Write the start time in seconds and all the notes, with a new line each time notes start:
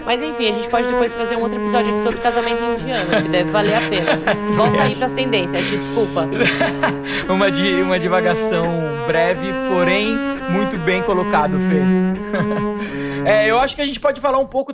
0.00 A#3
0.71 B3
1.07 A#3
1.40 G#3
2.13 A#3
2.79 D#3
4.25 G#3
4.92 C#3
7.25 C#4
7.92 A3
8.66 A#3
9.35 C4
10.03 C#4
10.39 C4
10.76 A#3
11.11 G#3
11.44 F#3
12.16 G#3
12.87 C#3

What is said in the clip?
Mas enfim, a gente pode depois trazer um outro episódio aqui sobre casamento indiano, que deve valer a pena. Volta aí pras tendências, te desculpa. uma, di uma divagação breve, porém muito bem colocado, Fê. é, eu acho que a gente pode falar um pouco